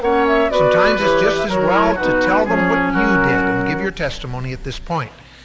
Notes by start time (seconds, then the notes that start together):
0.00 A#3 C#4 C#5 F#5
0.26 E5
0.50 B3 F#4 B4 D5
0.98 E3 G4 C#5
1.22 D5
1.36 E5
1.48 F#3 F#4 A#4 C#5
1.70 E4
1.95 B2 D#4 F#4 B4
2.44 F3 C#4 G#4 C#5
2.93 F#3 F#4 A#4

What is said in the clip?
Sometimes it's just as well to tell them what you did and give your testimony at this point.